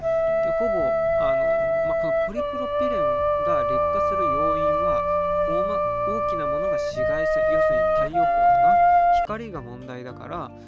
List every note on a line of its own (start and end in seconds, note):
0.00 2.31 E5
2.34 6.92 D5
6.92 8.08 D#5
8.12 9.25 F5